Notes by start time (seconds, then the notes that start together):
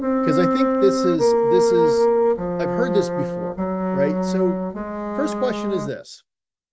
0.00 C4
1.18 A#3
2.36 F3
3.56 F#3
4.73 G#3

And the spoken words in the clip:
because I think this is this is I've heard this before, right? So first question is this: